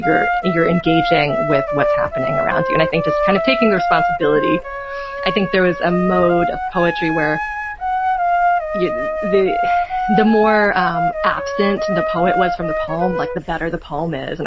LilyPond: \new Staff \with { instrumentName = "flute" } { \time 4/4 \tempo 4 = 143 f''4 e''4 f''4 e''4 | d''4 e''4 c''4 d''4 | e''4 f''4 c''4 cis''4~ | cis''2 dis''4 f''8 fis''8 |
gis''2~ gis''8 fis''4 f''8~ | f''8 dis''2 f''4 fis''8~ | fis''8 gis''4 fis''8 f''8 dis''8 cis''4 | dis''4 f''4 dis''8. cis''16 b'4 | }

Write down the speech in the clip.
you're, you're engaging with what's happening around you. And I think just kind of taking the responsibility. I think there was a mode of poetry where you, the the more um, absent the poet was from the poem, like the better the poem is. And